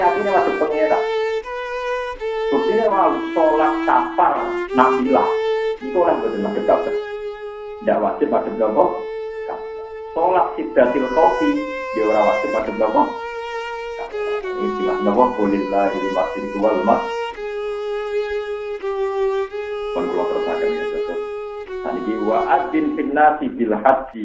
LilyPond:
\new Staff \with { instrumentName = "violin" } { \time 4/4 \tempo 4 = 83 g'4 a'4 b'4 a'4 | e'2 f'8 g'8 a'4 | gis'2. a'4~ | a'2. b'4 |
c''4. ais'2 gis'8 | fis'4 b'2 ais'4 | gis'2 g'4 gis'4~ | gis'2 fis'2 | }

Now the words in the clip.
hatinya madhep pengira. Buktinya mau sholat safar nafilah. Ini oleh betul madhep Ka'bah. Tidak wajib madhep Ka'bah. Sholat sidatil kopi, ya orang wajib madhep Ka'bah. Ini dimaksud apa? Kulillahil masyriku wal mas. Pun kalau persakan ya, terus. Dan ini wa adin finnasi bil haji